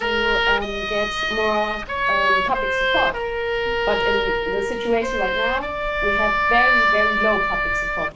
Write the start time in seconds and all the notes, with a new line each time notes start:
0.00 A#4
0.60 D#5
1.88 C#5
2.53 C5
3.13 A#4
5.01 C5
5.61 D5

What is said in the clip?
you um, get more um, public support. But in the situation right now, we have very very low public support